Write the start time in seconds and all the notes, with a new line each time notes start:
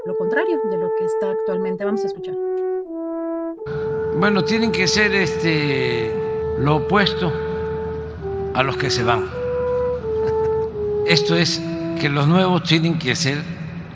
0.00 A4
1.79 G4
2.15 F#4
2.84 E4
3.57 A4
8.20 G4
8.58 F#4
9.31 B4
10.00 A4
10.71 G#4
11.43 E4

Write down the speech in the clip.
lo contrario de lo que está actualmente. Vamos a escuchar. Bueno, tienen que ser este lo opuesto a los que se van. Esto es que los nuevos tienen que ser